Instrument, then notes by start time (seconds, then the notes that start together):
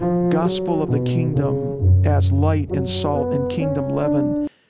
tuba
0.00 F3
0.43 F#3
0.88 B2
1.34 C#3
1.79 F#2
2.69 F#3
3.13 B3
3.59 C#4
4.03 D4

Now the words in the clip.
gospel of the kingdom as light and salt and kingdom leaven